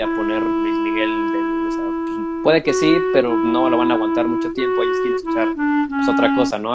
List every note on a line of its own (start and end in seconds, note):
0.01 2.62 E4
2.64 3.25 F#4
3.25 4.54 E4
4.54 5.20 F#4
5.23 5.54 E4
5.54 5.87 D4
5.87 6.51 C#4